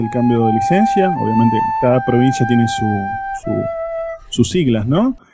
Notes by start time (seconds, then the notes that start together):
0.00 G#5
0.39 G5
1.15 A5
1.89 G5
3.42 E5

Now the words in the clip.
el cambio de licencia. Obviamente cada provincia tiene su, su- sus siglas, ¿no?